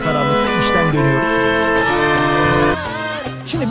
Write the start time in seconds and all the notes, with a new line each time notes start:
0.00 G#3 B3 B4 E5
0.46 D5
0.92 A3 E4 A4 C5
1.85 D3 F4 D5
2.34 B4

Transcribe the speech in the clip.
karanlıkta işten dönüyoruz. Şimdi